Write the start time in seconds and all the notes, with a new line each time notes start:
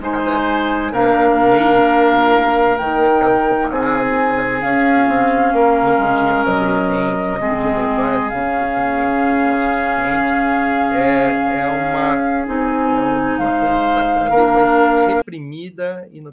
0.00 G#3 D#4 C5 G#5
0.92 A#3 D4 A#4 F5
2.77 D#3 D#4 G5
3.70 C4 G#4 G#5
4.61 C#4 F5
5.08 C4
5.53 A#3 A#4
5.97 G#3
6.45 F#3 D#5
7.39 G#3 C4 G#4
8.29 C#3 C#4 F5
11.55 C#4
12.46 C4 D#4 G#5
13.38 G#3 C5 F5
14.29 A#3 D4 A#4